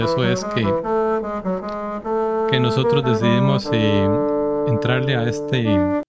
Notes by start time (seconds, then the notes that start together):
0.00 E3
0.22 F#3
0.40 G#3
0.61 E3
0.82 A3
1.21 G#3
1.43 F#3
1.60 G#3
2.03 A3
2.81 A#3
3.02 A3
3.19 G3
3.63 D3
5.63 D4